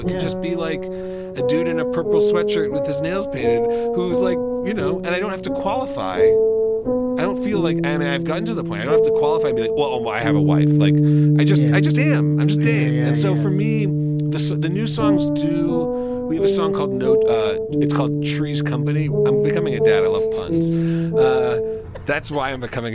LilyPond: \new Staff \with { instrumentName = "tuba" } { \time 4/4 \tempo 4 = 88 fis2 b4 gis4 | cis'4 ais4 b4 fis4 | cis'4 a4 b4 e4~ | e4 a2 d4~ |
d1~ | d2 d'4 b4 | g4 a4 d2 | gis4 a4 e4 a4 | }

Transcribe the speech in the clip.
It can yeah. just be like a dude in a purple sweatshirt with his nails painted who's like, you know, and I don't have to qualify I don't feel like I mean, I've gotten to the point. I don't have to qualify and be like, well, oh, I have a wife. Like I just, Yeah. I just am. I'm just Dave. and so for me, the the new songs do. We have a song called No. Uh, it's called Trees Company. I'm becoming a dad. I love puns. Uh, that's why I'm becoming